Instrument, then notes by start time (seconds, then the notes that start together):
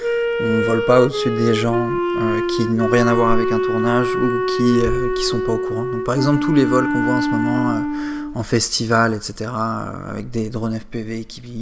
clarinet
0.00 A#4
1.09 G#4
1.69 F4
2.75 F#4
6.13 D4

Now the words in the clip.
on ne vole pas au-dessus des gens euh, qui n'ont rien à voir avec un tournage ou qui ne euh, sont pas au courant. Donc, par exemple, tous les vols qu'on voit en ce moment, euh, en festival, etc., euh, avec des drones FPV qui